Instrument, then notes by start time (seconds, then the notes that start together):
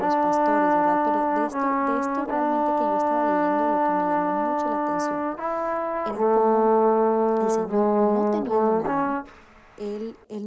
trombone
0.00 D4
1.51 C#4
2.29 D4
5.37 E4
6.14 A3
7.68 G#3
8.45 A3
8.86 C#4